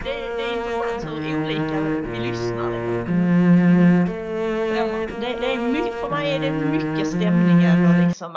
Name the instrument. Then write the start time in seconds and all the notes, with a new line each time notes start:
cello
0.01 A#3
1.02 D#3
2.04 A#2
3.07 F3
4.06 A3
5.09 A#3
6.10 D#3
7.11 F3